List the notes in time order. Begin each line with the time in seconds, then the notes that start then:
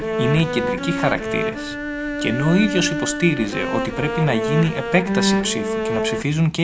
0.00 A3
0.40 B3
0.78 C#4
1.18 A3
1.53 D4
3.51 C4
3.89 A#3
4.27 A3
4.66 A#3
5.05 G3
5.44 A3